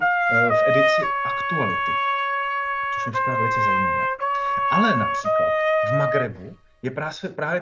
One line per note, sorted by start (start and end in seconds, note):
0.00 0.50 F5
0.50 1.02 D#5
1.02 3.12 C#5
3.13 4.18 C5
4.19 5.24 C#5
5.24 6.29 D#5